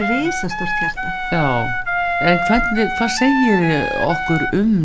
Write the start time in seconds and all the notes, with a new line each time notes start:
0.00 F5
0.24 F#5
0.48 G#5
0.96 F#5
1.85 F5
2.75 F#5
3.16 A5
3.62 G#5
4.08 F#5